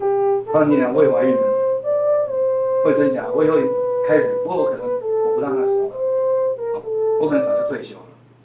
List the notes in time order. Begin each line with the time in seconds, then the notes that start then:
0.00 G4
0.46 A4
0.68 B4
0.92 C5
1.83 D5
2.27 C5
3.20 B4
4.54 C5
4.78 B4
5.01 A4
5.45 G4
5.91 C5
6.58 A#4
6.83 A4
7.27 D5